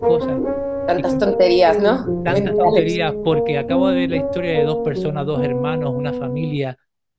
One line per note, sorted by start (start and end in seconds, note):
0.02 0.20 A#3
0.20 0.41 C4
0.44 1.03 C#4
1.03 1.24 C4
1.24 1.64 A#3
1.64 1.84 G#3
1.84 2.04 F#3
2.06 2.27 F3
2.27 2.48 C#3
2.48 3.30 G#3
3.30 3.68 A#3
3.68 4.09 C4
4.12 4.53 C#4
4.53 4.93 A#3
4.93 5.33 F#3
5.33 6.57 B3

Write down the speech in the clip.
cosas. Tantas tonterías, ¿no? Tantas tonterías, porque acabo de ver la historia de dos personas, dos hermanos, una familia,